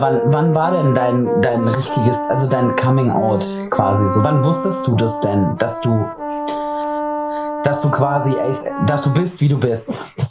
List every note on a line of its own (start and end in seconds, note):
0.00 0.60 A#3
0.60 1.22 C4
1.22 1.53 A#3
1.54 1.85 C4
1.86 2.46 D4
2.46 3.08 C4
3.11 3.70 G3
3.70 4.94 C4
4.94 5.56 D4
5.56 6.17 E4
6.17 8.64 D4
8.65 9.27 C#4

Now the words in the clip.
wann, wann war denn dein, dein richtiges, also dein Coming Out quasi so? Wann wusstest du das denn, dass du, dass du quasi Ace, dass du bist, wie du bist, dass